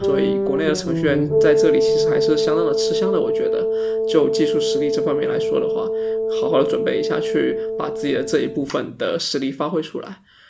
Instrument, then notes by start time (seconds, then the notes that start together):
tuba
0.00 G3
0.65 F#3
0.85 E3
1.06 D3
1.29 A3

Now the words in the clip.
所以，国内的程序员在这里其实还是相当的吃香的。我觉得，就技术实力这方面来说的话，好好的准备一下，去把自己的这一部分的实力发挥出来。